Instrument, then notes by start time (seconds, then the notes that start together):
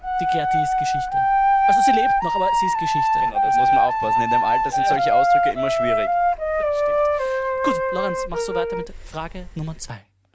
flute
0.00 F#5
1.09 G5
2.20 A#5
2.75 A5
3.33 G5
3.87 A5
4.71 G5
4.97 F5
5.55 E5
6.07 F5
6.38 D#5
6.64 D5
7.18 C5
8.32 A#4